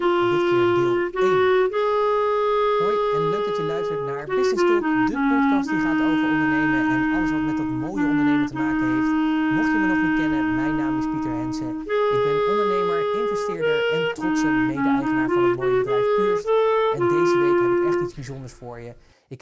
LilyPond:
\new Staff \with { instrumentName = "clarinet" } { \time 4/4 \tempo 4 = 106 f'2 fis'4 gis'4~ | gis'2.~ gis'8 fis'8 | f'8 dis'8 cis'4 dis'2~ | dis'2 d'4 dis'4~ |
dis'1~ | dis'4 gis'2. | ais'4 dis'4 cis'8 dis'8 f'8 fis'8 | gis'4 a'4 f'2 | }